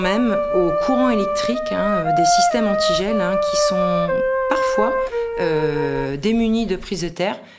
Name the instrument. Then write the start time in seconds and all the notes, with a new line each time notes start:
flute
0.00 D5
1.52 D#5
2.03 F5
2.50 D#5
3.06 D5
4.07 C5
5.10 A#4